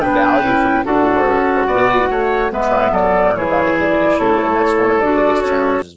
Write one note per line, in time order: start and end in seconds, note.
0.00 0.42 B3
0.00 0.42 D4
0.00 0.85 B4
0.00 0.83 G5
0.42 0.84 C#4
0.42 0.84 E4
0.84 1.24 D4
0.84 2.50 F#4
0.84 1.67 A4
0.84 2.52 F#5
1.24 1.66 C#4
1.66 2.08 B3
1.66 2.08 D5
2.10 2.51 A3
2.10 2.51 C#5
2.50 2.91 G#3
2.50 3.34 B3
2.50 2.91 B4
2.50 2.94 E5
2.91 3.32 F#3
2.91 3.33 A4
2.91 3.35 D5
3.34 4.17 E3
3.34 5.02 E4
3.34 4.18 G#4
3.34 3.77 C#5
3.80 4.19 D5
4.18 5.01 A3
4.18 5.82 A4
4.18 5.00 C#5
5.00 5.43 D4
5.00 5.82 F#4
5.00 5.41 D5
5.41 5.82 C#4
5.41 5.82 C#5